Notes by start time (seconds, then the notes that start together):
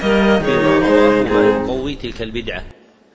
0.00 G3 A#3 A#4 D#5
0.39 D#3 D#4 G#4 C#5
0.63 G4
0.82 G#3 G#4 C5
1.24 G#2 C4 D#4 G#4